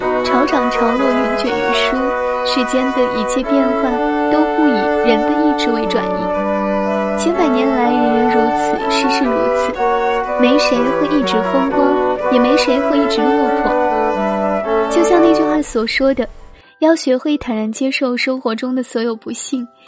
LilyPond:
<<
  \new Staff \with { instrumentName = "flute" } { \time 4/4 \tempo 4 = 123 b'8 cis''8 dis''4 e''4 fis''8 e''8 | dis''2. e''4 | fis''1 | d''2 e''2 |
fis''2 a''4 e''4 | fis''4 d''4 cis''2 | b'4 d''4 e''4 fis''4~ | fis''4 e''4. d''4. | }
  \new Staff \with { instrumentName = "violin" } { \time 4/4 fis'4 b'2 cis''4 | b'2. a'4~ | a'1~ | a'4 b'2 a'4~ |
a'2. b'4 | cis''4 b'2 ais'4 | fis'4 b'4. a'4. | b'2 a'2 | }
  \new Staff \with { instrumentName = "trombone" } { \time 4/4 dis'8 e'8 fis'4 gis'4 fis'4~ | fis'2. e'4 | d'1~ | d'2. cis'4 |
d'2 e'8 fis'8 g'4 | fis'2 g'4 fis'8 e'8 | d'4 fis'4 e'4 d'4~ | d'2 cis'4 fis'4 | }
  \new Staff \with { instrumentName = "bassoon" } { \time 4/4 b,4 b8 ais8 gis4 ais4 | b2. cis'4 | d'1 | fis4 g2 a4 |
d2 cis'4 b4 | ais4 b4 e4 fis4 | b,4 b4 cis'4 d'8 cis'8 | b8 a8 g4 a4 d4 | }
>>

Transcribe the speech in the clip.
潮涨潮落，云卷云舒。世间的一切变化都不以人的意志为转移。千百年来，人人如此，事事如此，没谁会一直风光，也没谁会一直落魄。就像那句话所说的，要学会坦然接受生活中的所有不幸，